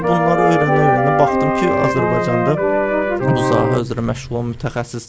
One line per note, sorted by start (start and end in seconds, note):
0.00 0.65 A#3
0.00 0.32 A#4
0.00 1.26 D5
0.00 0.65 F5
0.32 0.64 G#4
0.65 1.29 B3
0.65 1.93 G4
0.65 0.96 G5
0.96 1.28 F5
1.26 1.93 C4
1.26 2.54 C5
1.26 1.60 D#5
1.61 1.93 D5
1.93 2.57 F3
1.93 2.24 G#4
1.93 2.54 D#5
2.24 2.56 F4
2.54 3.20 G3
2.54 2.89 D4
2.54 3.19 B4
2.54 3.18 D5
2.89 3.05 D#4
3.06 3.20 F4
3.19 3.84 C3
3.19 3.84 D#4
3.19 3.83 G4
3.19 3.83 C5